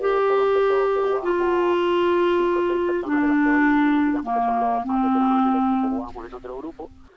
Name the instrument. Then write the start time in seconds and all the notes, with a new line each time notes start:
clarinet
0.00 G4
1.22 F4
3.05 D4
4.23 A#3
4.83 C4